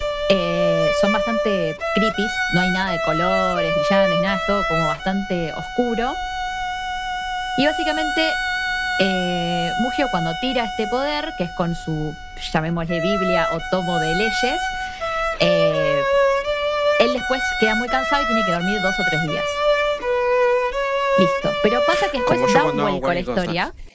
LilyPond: \new Staff \with { instrumentName = "violin" } { \time 4/4 \tempo 4 = 84 d''2~ d''8 e''8 fis''4 | e''4 d''4 e''4 fis''4~ | fis''1~ | fis''1~ |
fis''2 e''4 fis''4~ | fis''4 e''8 d''8 cis''4 d''4 | fis''4 e''4 fis''4 d''4 | b'4 cis''4 d''4 b'4 | }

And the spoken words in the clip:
Eh, son bastante creepy, no hay nada de colores brillantes, nada, es todo como bastante oscuro. Y básicamente eh, Mugio cuando tira este poder, que es con su, llamémosle Biblia o tomo de leyes, eh, él después queda muy cansado y tiene que dormir dos o tres días. Listo. Pero pasa que después da un vuelco la cualquier cosa. historia